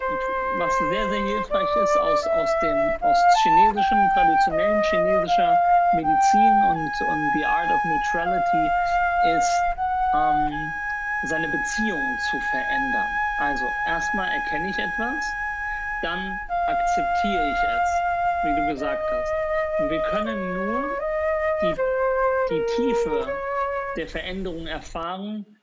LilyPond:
\new Staff \with { instrumentName = "flute" } { \time 4/4 \tempo 4 = 80 c''2 d''4 e''4 | f''8 a''8 g''4 dis''4 f''4 | g''4 gis''2 f''4~ | f''4 fis''4 gis''2~ |
gis''1~ | gis''2 f''2~ | f''4 dis''2 cis''4 | dis''4 c''4 ais'4 cis''4 | }